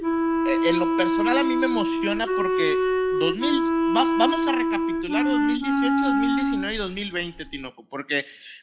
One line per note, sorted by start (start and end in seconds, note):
0.00 2.22 E4
2.23 3.34 F#4
3.38 5.05 E4
5.05 5.58 D4
5.58 6.69 C#4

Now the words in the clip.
eh, en lo personal a mí me emociona porque 2000, vamos a recapitular 2018, 2019 y 2020, Tinoco, porque